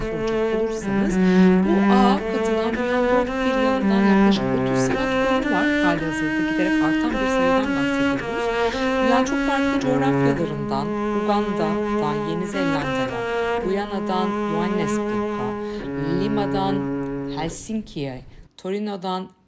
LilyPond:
\new Staff \with { instrumentName = "cello" } { \time 4/4 \tempo 4 = 110 a4. g8 fis4 g4 | a4 b4 c'4 g4 | c4 c'4 d'4 dis'4~ | dis'4 c'4 cis'4 ais4 |
c'4 cis'4 cis4 gis4~ | gis2. cis'8 c'8 | ais4 gis2.~ | gis4 cis2. | }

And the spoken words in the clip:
soracak olursanız bu ağa katılan dünyanın dört bir yanından yaklaşık 30 sanat kurumu var. Hali hazırda giderek artan bir sayıdan bahsediyoruz. Dünyanın çok farklı coğrafyalarından Uganda'dan Yeni Zelanda'ya, Guyana'dan Johannesburg'a, Lima'dan Helsinki'ye, Torino'dan